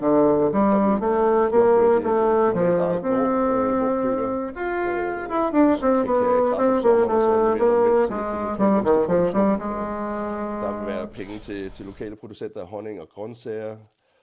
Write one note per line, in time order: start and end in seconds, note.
0.00 0.50 D3
0.52 1.00 G3
1.00 1.50 A3
1.50 2.01 A#3
2.03 2.53 A3
2.53 3.01 F3
3.01 4.52 C4
4.55 5.29 F4
5.29 5.52 E4
5.52 5.77 D4
5.81 6.05 C4
6.05 6.56 B3
6.57 6.82 C4
6.82 7.06 A#3
7.06 7.57 A3
7.58 8.08 A#3
8.09 8.58 G#3
8.58 8.83 G3
8.83 9.07 D#3
9.07 9.32 F3
9.33 9.58 G3
9.58 11.09 G#3